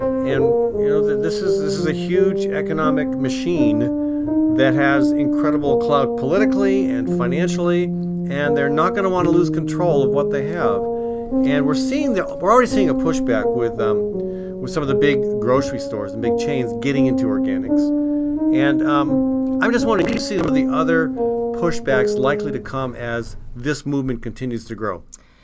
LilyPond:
\new Staff \with { instrumentName = "tuba" } { \time 4/4 \tempo 4 = 85 c'8 ais8 gis4 g8 f8 g4 | c'4 d'4 dis'4 d'4 | ais4 c'4 f2 | ais4 dis4 gis4 ais4 |
c'4 cis'4 c'4 ais8 gis8 | fis4 gis4 cis'4 ais4 | c'4 d'4 dis'4 c'4 | cis'4 c'4 ais4 gis4 | }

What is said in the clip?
and you know th- this is this is a huge economic machine that has incredible clout politically and financially, and they're not going to want to lose control of what they have. And we're seeing the, we're already seeing a pushback with um, with some of the big grocery stores and big chains getting into organics. And um, I'm just wondering, do you see some of the other pushbacks likely to come as this movement continues to grow?